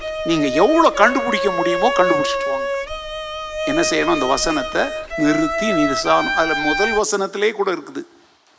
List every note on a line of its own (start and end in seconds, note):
0.00 0.94 D#5
0.94 2.86 C#5
2.86 5.04 D#5
5.10 6.04 E5
6.04 6.99 G5